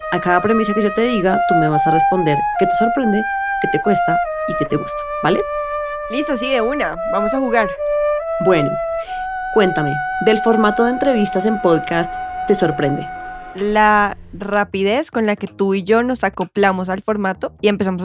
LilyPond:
\new Staff \with { instrumentName = "flute" } { \time 4/4 \tempo 4 = 141 dis''2. f''4 | g''4 gis''4 f''4 g''4~ | g''4 f''4 dis''4 d''4~ | d''1~ |
d''16 e''4 cis''4 d''4 e''8.~ | e''4~ e''16 fis''2~ fis''8.~ | fis''1~ | fis''1 | }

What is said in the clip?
A cada premisa que yo te diga, tú me vas a responder qué te sorprende, qué te cuesta y qué te gusta, ¿vale? Listo, sí, de una. Vamos a jugar. Bueno, cuéntame, del formato de entrevistas en podcast, ¿te sorprende? La rapidez con la que tú y yo nos acoplamos al formato y empezamos a